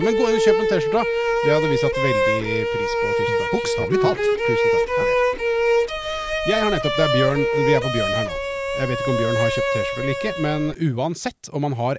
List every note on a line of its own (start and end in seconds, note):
0.00 0.97 A4
0.97 1.92 A#4
1.92 2.41 C5
2.44 3.89 A#4
3.89 4.14 F#4
4.16 4.37 G#4
4.37 4.86 A#4
4.86 5.35 B4
5.38 5.87 A#4
5.88 6.82 D#5
6.82 7.31 D5
7.34 7.81 A#4
7.81 8.28 D#5
8.28 10.72 C#5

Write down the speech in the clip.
Også. Men gå inn og kjøp en T-skjorte. Det hadde vi satt veldig pris på. Tusen takk. Bokstavelig talt. Tusen takk for Ja. det. Jeg har nettopp Det er Bjørn. Vi er på Bjørn her nå. Jeg vet ikke om Bjørn har kjøpt T-skjorte eller ikke, men uansett om han har